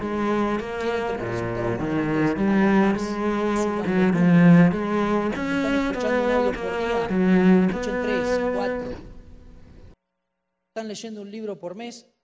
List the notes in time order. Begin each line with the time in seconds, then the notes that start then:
0.00 G#3
0.59 A#3
1.19 A#2
1.78 D#3
2.36 G3
2.94 G#3
3.86 F#3
4.13 F3
4.71 G#3
5.35 C#4
5.94 B3
6.54 A#3
7.09 F#3
7.71 B3